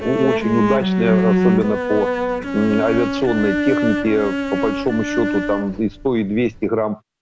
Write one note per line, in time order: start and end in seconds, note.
0.00 0.41 A3
0.41 0.80 G#3
0.80 1.61 F#3
1.61 2.43 B3
2.43 3.24 C#4
3.25 4.05 D4
4.05 4.86 C#4
4.88 5.69 D4